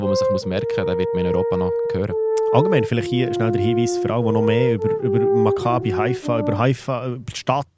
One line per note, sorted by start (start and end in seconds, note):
0.00 0.41 C5
0.42 2.07 A#4
2.07 2.90 A4
2.92 4.16 F4
4.18 4.78 A#4
4.78 4.98 A4
4.98 5.60 G4
5.60 5.69 F#4
5.69 5.78 E4
5.78 6.20 F#4
6.23 6.64 D4